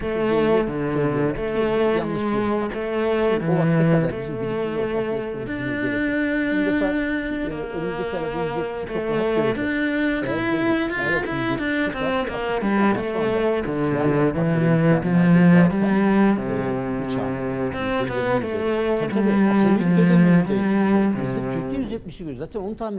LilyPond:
\new Staff \with { instrumentName = "cello" } { \time 4/4 \tempo 4 = 88 a4 d4 a4 gis4 | a4 e4 a2 | d'2. ais4~ | ais4 a4 d'4 e'4 |
f'8 e'8 d'8 c'8 ais8 g8 a4 | d4 e4 f4 g4 | c2 c'8 b8 a4 | g4 f4 g4 c4 | }